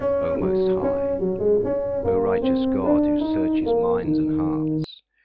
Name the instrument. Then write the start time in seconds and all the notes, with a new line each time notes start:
tuba
0.00 C#4
0.40 F#3
0.82 C#4
1.19 F#3
1.39 G#3
1.63 C#4
2.04 A#3
2.42 C4
2.84 D4
3.20 D#4
3.65 A#3
4.03 D#3